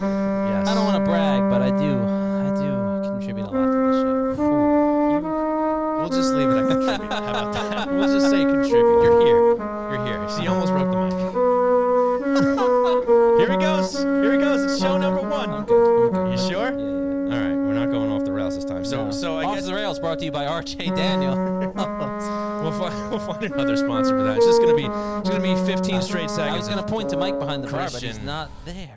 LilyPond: \new Staff \with { instrumentName = "bassoon" } { \time 4/4 \tempo 4 = 69 g1 | c'4 d'4 dis'4 c'4 | gis4 cis'4 ais4 gis4 | fis4 b4 cis'8 b8 ais8 fis8 |
cis'4 fis8 gis8 ais8 fis8 cis'4~ | cis'1 | fis4 gis2 cis'8 c'8 | ais8 gis8 fis4 gis4 cis4 | }